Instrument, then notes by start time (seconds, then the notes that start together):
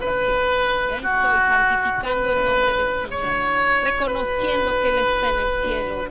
oboe
0.00 B4
1.02 F#4
2.05 B4
3.10 C#5
4.06 B4